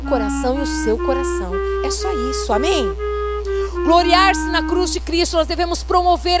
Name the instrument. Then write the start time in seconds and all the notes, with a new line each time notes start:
clarinet
0.00 C#4
0.51 D#4
0.95 F4
1.49 G4
1.97 G#4
2.49 G4
2.95 G#4
3.43 G4
3.72 F4
3.96 D#4